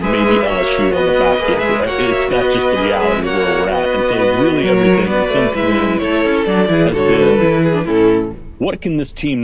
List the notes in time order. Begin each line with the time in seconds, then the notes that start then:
0.00 G#3 G#4 B4 E5
0.45 A#3 F#4 C#5
0.92 B3 B4 D#5
1.38 A#3 G#4
1.58 G#3 E5
1.85 A#3 F#4 C#5 F#5
2.10 E5
2.29 B3 B4 D#5
2.75 A#3 G#4
3.00 G#3 E5
3.22 A#3 F#4 C#5 F#5
3.69 B3 B4 D#5
4.61 F#3 A#4 C#5
5.05 B3 B4 D5
5.28 A3
5.54 G#3 E4 E5
5.98 A3 A4 C#5
6.25 C#4
6.45 F#3 D4 D5
6.67 E3 E4 G#4
6.92 D3 F#4 A4 C#5
7.19 B4
7.38 E3 E4
7.63 G#4
7.73 D4
7.84 A2 C#4 E4 A4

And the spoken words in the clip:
maybe lsu on the back end here uh, it's that's just the reality of where we're at and so really everything since then has been what can this team